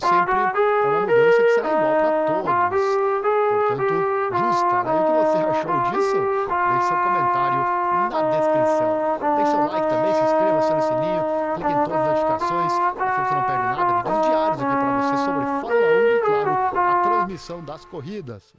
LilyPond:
\new Staff \with { instrumentName = "trombone" } { \time 4/4 \tempo 4 = 111 f'8 fis'8 gis'4 ais'4 dis'4~ | dis'8 f'8 g'4 gis'4 g'4 | f'4 dis'4. f'8 g'4 | f'2. dis'4~ |
dis'4 d'4 dis'2~ | dis'4. d'8 dis'4 f'4 | fis'4. f'8 dis'4 cis'4~ | cis'4 ais'4 gis'8 fis'8 f'4 | }